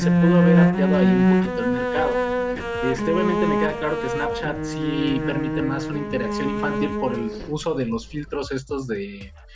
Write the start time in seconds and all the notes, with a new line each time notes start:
0.00 F3
0.73 F#3
1.44 B3
2.59 A#3
2.97 G#3
3.69 A#3
4.45 D#3
5.91 G#3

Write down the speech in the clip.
se pudo haber ampliado ahí un poquito el mercado. Este, obviamente me queda claro que Snapchat sí permite más una interacción infantil por el uso de los filtros estos de,